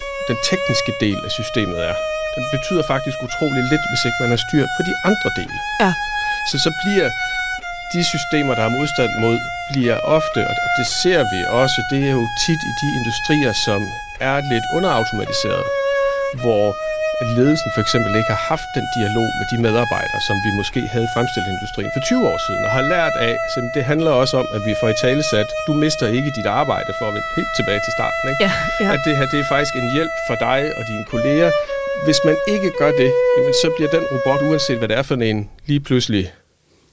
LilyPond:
\new Staff \with { instrumentName = "violin" } { \time 4/4 \tempo 4 = 55 cis''4 dis''2 f''4 | fis''4 gis''4 fis''4 f''4~ | f''4 dis''8 f''8 fis''4 gis''4~ | gis''4 fis''4 cis''4 dis''4 |
e''4 fis''4 gis''4 fis''4 | e''2 dis''2 | e''1~ | e''8 d''8 cis''4 b'4 cis''4 | }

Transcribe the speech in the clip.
den tekniske del af systemet er. Den betyder faktisk utrolig lidt, hvis ikke man har styr på de andre dele. Ja. Så så bliver de systemer, der har modstand mod, bliver ofte, og det ser vi også, det er jo tit i de industrier, som er lidt underautomatiseret, hvor ledelsen for eksempel ikke har haft den dialog med de medarbejdere, som vi måske havde i fremstillingsindustrien for 20 år siden, og har lært af, at det handler også om, at vi får i tale sat, du mister ikke dit arbejde, for at vende helt tilbage til starten. Ikke? Ja, ja. At det her det er faktisk en hjælp for dig og dine kolleger. Hvis man ikke gør det, jamen, så bliver den robot, uanset hvad det er for en, lige pludselig